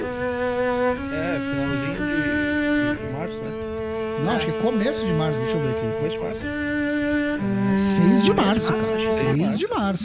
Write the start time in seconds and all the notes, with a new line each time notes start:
0.00 B3
0.96 C#4
1.97 D4
2.96 A3
6.42 D4
7.38 G3
8.39 A3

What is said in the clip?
for- É, finalzinho de, de, de março, né? Não, É. acho que é começo de março. Deixa eu ver aqui. Começo de março. É 6 de Começo de março, março? cara. Acho que 6 sim, de março.